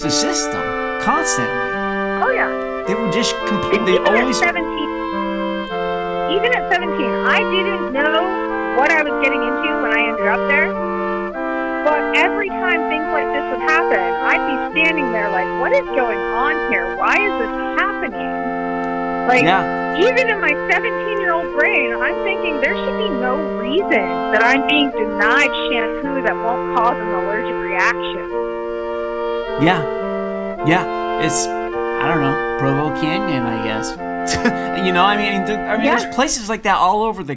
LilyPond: <<
  \new Staff \with { instrumentName = "flute" } { \time 4/4 \tempo 4 = 53 fis''4 g''4 e''4 d''4 | c''4 f''4 d''4 c''4 | d''2 e''4 f''4 | g''4 a''4 g''2 |
f''2 c''4 d''4 | dis''4 f''4 d''4 c''4~ | c''4 d''4 e''4 f''4 | g''2 f''2 | }
  \new Staff \with { instrumentName = "oboe" } { \time 4/4 d''2~ d''8 c''4 b'8 | c''2 ais'4 a'8 g'8 | f'4 ais'8 a'8 g'4 a'4 | ais'4 a'4 d''4 c''8 g'8 |
a'2. ais'4~ | ais'4 c''4 ais'4 a'4~ | a'4 ais'2 c''4 | d''4 c''8 ais'8 a'2 | }
  \new Staff \with { instrumentName = "clarinet" } { \time 4/4 a'4 g'2 f'4 | e'4 a'4 g'8 f'8 e'4 | d'4 g'8 f'8 e'8 d'8 c'8 f'8~ | f'8 e'8 f'2 e'4 |
c'2 f'2 | g'4 c'4 d'8 dis'8 f'4~ | f'2 g'4 f'4~ | f'4 e'4 c'2 | }
  \new Staff \with { instrumentName = "bassoon" } { \time 4/4 d'8 c'8 b8 g8 c'8 ais8 a4~ | a8 g8 f4 g4 a4 | ais8 a8 g4 c'8 ais8 a4 | ais8 c'8 f4 ais4 c'4 |
f2. ais8 a8 | g4 a4 ais4 f4~ | f4 ais4 a8 g8 a4 | ais4 c'4 f2 | }
>>